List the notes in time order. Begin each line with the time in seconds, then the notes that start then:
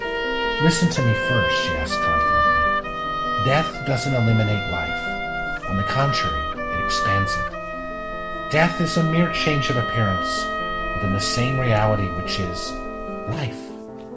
0.00 A#4
0.95 C5
1.89 D5
2.82 D#5
3.72 F5
5.61 D#5
6.56 D5
7.52 D#5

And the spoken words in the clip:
Listen to me first, she asked confidently. Death doesn't eliminate life. On the contrary, it expands it. Death is a mere change of appearance within the same reality which is life.